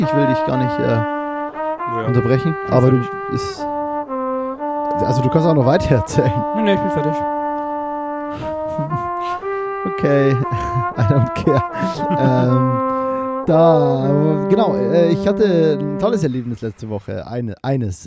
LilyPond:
\new Staff \with { instrumentName = "trombone" } { \time 4/4 \tempo 4 = 118 dis'4 d'2 dis'8 f'8 | g'2. d'4 | c'4 d'2 dis'4 | d'1~ |
d'8 dis'4 f'4 g'4.~ | g'8 f'4 e'4 f'8 e'8 d'8~ | d'8 c'2 b4 g8~ | g1 | }